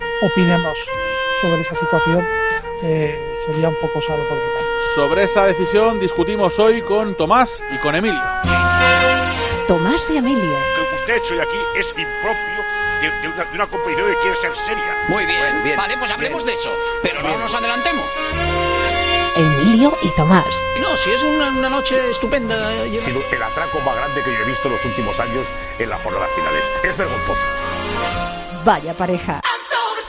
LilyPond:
\new Staff \with { instrumentName = "oboe" } { \time 4/4 \tempo 4 = 69 ais'4 c''4 ais'8 a'8 ais'4~ | ais'1~ | ais'8. gis'8 fis'8 f'4 ais'4 c''16~ | c''8. ais'4 gis'2 ais'16~ |
ais'8. gis'2 ais'4 cis''16~ | cis''4~ cis''16 c''8 cis''4 c''4~ c''16~ | c''2 cis''2~ | cis''2 c''4 cis''4 | }